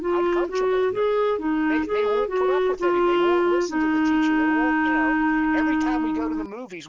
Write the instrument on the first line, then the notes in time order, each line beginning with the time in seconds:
clarinet
0.00 F4
0.48 F#4
0.92 G#4
1.38 D#4
1.85 G#4
2.27 F#4
2.79 F4
3.68 D#4